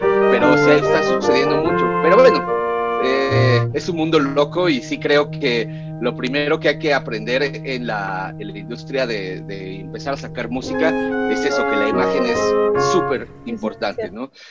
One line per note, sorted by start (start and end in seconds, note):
0.00 0.40 G3
0.00 0.38 G4
0.00 0.41 A#4
0.00 0.20 D5
0.20 0.41 D#5
0.38 0.80 D3
0.38 0.59 D4
0.38 0.82 A4
0.38 0.81 F5
0.61 0.82 C4
0.80 1.21 G3
0.80 1.05 A#3
0.80 1.22 G4
0.80 1.22 D#5
1.05 1.21 C4
1.21 1.64 A#3
1.21 1.41 D4
1.21 1.43 F4
1.21 1.63 D5
1.44 1.65 D#4
1.44 1.64 G4
1.65 2.46 F3
1.65 3.69 F4
1.65 2.47 A4
1.65 2.46 C5
2.46 3.29 A#3
2.46 10.69 A#4
2.46 3.68 D5
3.29 3.69 A#2
3.68 10.66 D#3
3.68 11.49 D#4
3.68 10.67 G5
10.66 11.46 C4
10.66 11.92 G#4
10.72 11.10 G#5
11.10 11.49 F#5
11.46 11.87 C#4
11.46 11.90 F5
11.53 12.14 C#4
11.91 12.32 F#3
11.91 12.33 A#4
11.91 12.74 D#5
12.14 12.24 C4
12.24 12.33 A#3
12.33 12.75 G#3
12.33 12.74 C4
12.33 13.17 G#4
12.74 13.16 C#3
12.74 13.15 F4
12.74 13.15 C#5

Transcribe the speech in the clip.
pero sí ahí está sucediendo mucho. Pero bueno, eh, es un mundo loco y sí creo que lo primero que hay que aprender en la, en la industria de, de empezar a sacar música es eso, que la imagen es súper importante, ¿no?